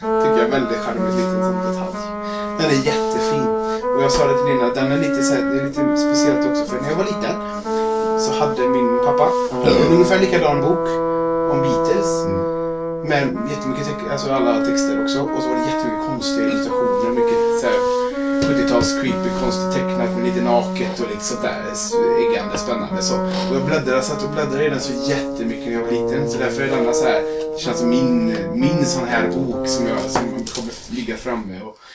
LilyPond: \new Staff \with { instrumentName = "bassoon" } { \time 4/4 \tempo 4 = 63 a8 gis8 fis4 gis4 a4 | b4 cis'4 d'4 gis4 | a4 b4 b,4 e4~ | e2 gis4 cis'4 |
dis'4 cis'8 b8 ais8 b8 cis'4 | fis2 gis4 ais8 gis8 | fis4 gis4 cis4 ais,4 | dis4 e4 f8 f,8 c4 | }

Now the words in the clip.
Tycker jag är väldigt charmigt liten sån detalj. Den är jättefin. Och jag sa det till Lina, den är lite, så här, det är lite speciellt också för när jag var liten så hade min pappa, han hade en ungefär likadan bok om Beatles. Mm. Med jättemycket, alltså alla texter också. Och så var det jättemycket konstiga illustrationer. Mycket så här 70-tals creepy, konstigt tecknat med lite naket och lite sådär äggande, spännande så. Och jag bläddrade, satt och bläddrade i den så jättemycket när jag var liten. Så därför är denna så här, känns som min, min sån här bok som, jag, som kommer ligga framme och